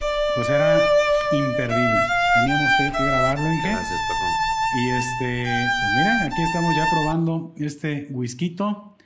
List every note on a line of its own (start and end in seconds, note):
0.01 1.69 D5
1.69 2.07 E5
2.07 2.47 F5
2.47 2.89 G5
2.93 3.35 E5
3.36 5.44 A5
5.44 6.27 G5
6.31 7.13 A5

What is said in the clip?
pues era imperdible. Teníamos que, grabarlo, Inge. Gracias, Paco. Y este, pues mire, aquí estamos ya probando este whisky.